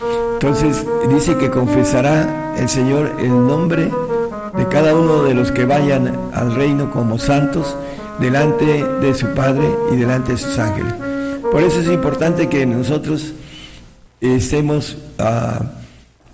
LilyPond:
\new Staff \with { instrumentName = "bassoon" } { \time 4/4 \tempo 4 = 147 ais4 a4 ais4 c'4 | d'4 dis'2. | b4 cis'8 b8 ais8 gis8 fis4 | b4 cis'4 fis4. gis8~ |
gis4. cis'4 cis4 gis8~ | gis8 ais4 c'4 cis'8 c'8 ais8~ | ais8 gis4 cis'8 dis'8 f'8 cis'4 | ais4 c'4 f2 | }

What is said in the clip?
Entonces dice que confesará el Señor el nombre de cada uno de los que vayan al reino como santos delante de su Padre y delante de sus ángeles. Por eso es importante que nosotros estemos ah,